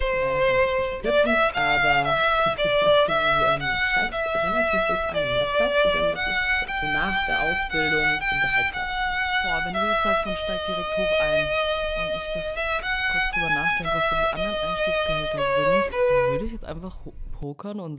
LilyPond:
\new Staff \with { instrumentName = "violin" } { \time 4/4 \tempo 4 = 117 c''2 d''8 e''8 f''4 | e''4 d''4 e''4 fis''4 | e''2 d''2 | fis''4 g''2 fis''4 |
g''4 fis''2 e''4 | dis''1~ | dis''8 e''8 fis''4 gis''4 e''4 | dis''2 cis''4 b'4 | }